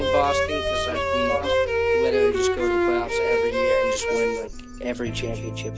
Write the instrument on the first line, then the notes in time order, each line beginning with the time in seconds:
violin
0.00 C5
0.24 C#5
0.48 D#5
0.94 C#5
1.43 C5
1.66 A#4
2.11 G#4
2.34 F#4
2.58 F4
3.07 A#4
3.51 C5
3.99 A#4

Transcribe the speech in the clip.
in Boston because like we literally just go to the playoffs every year and just win like every championship.